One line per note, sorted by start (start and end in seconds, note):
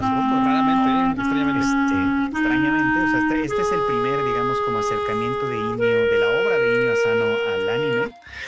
0.00 1.15 C4
1.15 2.31 C#4
2.31 3.46 D#4
3.47 5.77 G#4
5.77 8.08 A#4